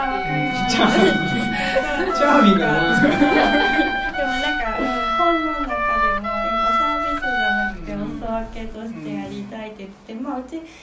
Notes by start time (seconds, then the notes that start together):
0.00 F#5
2.08 E5
2.60 F#5
3.10 G5
4.12 F#5
4.64 E5
5.68 D5
6.23 E5
7.21 F#5